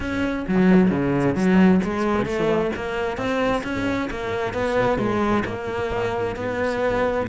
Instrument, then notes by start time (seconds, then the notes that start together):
cello
0.00 C#4
0.48 F#3
0.90 C#3
1.35 F#3
1.83 G#3
2.25 A3
2.75 A#3
3.17 C4
3.63 C#4
4.10 A#3
4.53 B3
4.98 G#3
5.45 A#3
6.36 B3